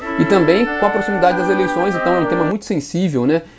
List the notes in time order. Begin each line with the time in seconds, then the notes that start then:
0.00 C#4 E4 A4 E5
0.64 D4 F#5
1.27 B3 G4 G5
1.89 C4 D#5
2.19 A#3 D4 D5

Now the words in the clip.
E também com a proximidade das eleições, então é um tema muito sensível, né?